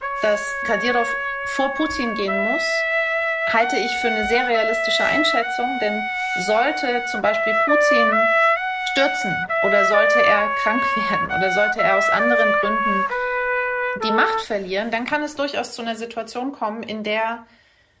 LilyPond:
\new Staff \with { instrumentName = "trumpet" } { \time 4/4 \tempo 4 = 133 cis''1~ | cis''4 e''2. | fis''2 e''2 | fis''1 |
e''4 d''4 e''4 fis''4~ | fis''4 e''4 d''4 cis''4~ | cis''4 fis''4 e''4 d''4 | cis''4 b'2 a'4 | }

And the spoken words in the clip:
dass Kadyrov vor Putin gehen muss, halte ich für eine sehr realistische Einschätzung, denn sollte zum Beispiel Putin stürzen oder sollte er krank werden oder sollte er aus anderen Gründen die Macht verlieren, dann kann es durchaus zu einer Situation kommen, in der